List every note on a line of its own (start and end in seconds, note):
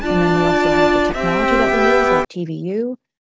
0.00 1.12 D4
0.00 1.14 F4
0.00 1.13 D5
0.00 1.11 A5
1.13 1.69 C4
1.13 2.25 G4
1.13 2.24 E5
1.13 2.25 G5
1.69 2.24 B3